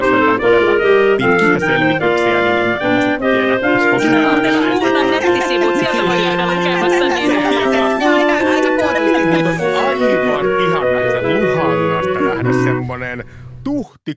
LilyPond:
<<
  \new Staff \with { instrumentName = "trumpet" } { \time 4/4 \tempo 4 = 150 c''4 d''4 dis''4 f''4 | g''4 f''2 g''4 | dis''4 f''4 g''4. gis''8 | ais''4 a''2.~ |
a''2~ a''16 ais''4 a''8.~ | a''2 gis''2 | fis''8 e''8 dis''4 cis''4 dis''4 | e''8 dis''8 cis''2 b'4 | }
  \new Staff \with { instrumentName = "clarinet" } { \time 4/4 g'8 a'8 ais'2 a'4 | ais'8 c''8 d''2. | c''4. ais'2~ ais'8 | c''1~ |
c''2 d''4 e''4 | d''4 c''8 b'2~ b'8 | cis''4 b'4 ais'4 b'4~ | b'2~ b'8 ais'8 fis'4 | }
  \new Staff \with { instrumentName = "clarinet" } { \time 4/4 dis'4 f'4 g'4 c'8 d'8 | dis'4 f'2 d'4 | g'4 f'4 dis'8 d'8 dis'8 f'8 | g'4 f'2.~ |
f'2~ f'8 g'4. | f'4 fis'4 e'2 | fis'1 | e'8 fis'8 gis'4 fis'8. e'16 dis'4 | }
  \new Staff \with { instrumentName = "tuba" } { \time 4/4 c'4 ais8 gis8 g4 f4 | dis4 ais2 b4 | c'4 d'4 dis'2 | e'4 f'2 f4~ |
f4 f'4 d'4 c'4 | d'4 dis'4 e'4 e4 | ais4 b4 fis4 b8 ais8 | gis8 fis8 e4 fis4 b,4 | }
>>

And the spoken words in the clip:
jos on jotain todella pitkiä selvityksiä, niin en, en mä sitten tiedä. Onko se on kunnan nettisivut, sieltä voi käydä lukemassa niitä. Ne on aika, aika kootusti. Mutta aivan ihan nähdä luhangasta nähdä semmoinen tuhti